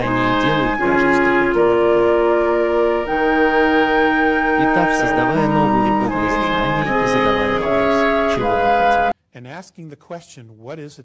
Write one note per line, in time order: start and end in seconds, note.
0.00 0.78 G#3
0.00 0.78 D#4
0.00 0.76 C5
0.00 1.52 G#5
0.78 1.53 C#4
0.78 3.05 F4
0.78 1.55 G#4
1.53 3.05 A#3
1.53 6.09 A#4
1.53 3.05 D5
3.05 4.58 D#3
3.05 6.85 D#4
3.05 5.33 G5
4.58 5.33 D#4
5.33 6.09 G3
5.33 6.07 A#5
6.07 6.86 G#3
6.07 6.85 C5
6.07 7.59 G#5
6.85 7.62 C4
6.85 9.12 G#4
6.85 7.60 D#5
7.60 8.37 C#4
7.60 8.36 C#5
7.60 8.38 E5
8.37 9.12 G#3
8.37 9.12 B4
8.37 9.12 F5